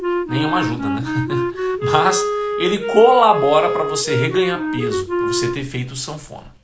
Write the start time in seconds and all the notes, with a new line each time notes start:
0.00 F4
0.25 D#4
0.75 C#4
1.01 D#4
1.27 F4
1.53 F#4
1.78 G#4
2.77 A#4
3.30 G#4
4.04 A#4
4.29 F#4
4.54 D#4
4.79 G#4
4.89 F#4
5.06 F4